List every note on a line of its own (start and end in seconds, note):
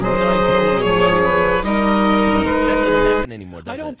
0.00 0.81 F#3
0.00 1.62 G#4
0.00 0.80 C5
0.00 0.84 D#5
0.80 1.63 F3
0.80 1.20 C#5
0.80 1.63 C#5
1.24 1.65 B4
1.63 2.43 G3
1.63 3.25 D#4
1.63 2.84 A#4
1.63 2.44 D#5
2.43 3.24 G#3
2.43 3.25 B4
2.84 3.25 G#4